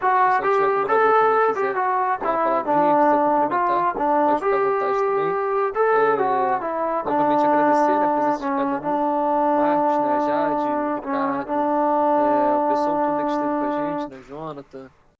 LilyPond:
\new Staff \with { instrumentName = "trombone" } { \time 4/4 \tempo 4 = 136 fis'4 g'4 a'4. g'8 | fis'4 e'4 d'2 | f'4 d'4 g'2~ | g'4 a'4 fis'4 e'4 |
d'2. cis'4 | d'1~ | d'4 cis'4 d'2~ | d'1 | }